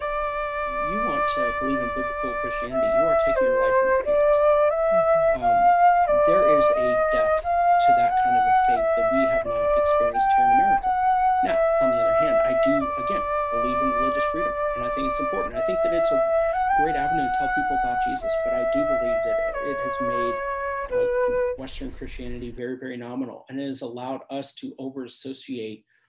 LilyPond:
\new Staff \with { instrumentName = "flute" } { \time 4/4 \tempo 4 = 89 d''1 | e''4 c''4 d''4 e''4 | f''4 d''4 dis''4 f''4 | fis''4 e''4 d''4 g''4 |
fis''4 e''2 d''4~ | d''2. e''4~ | e''8 fis''16 g''16 fis''2 e''4~ | e''4 cis''2 b'4 | }